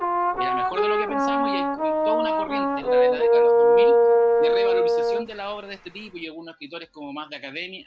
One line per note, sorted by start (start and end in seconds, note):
0.00 0.35 F4
0.36 0.71 F#4
0.75 1.08 G#4
1.08 1.77 C#4
1.77 2.47 D#4
2.47 2.82 C#4
2.82 3.17 B3
3.17 5.26 A#3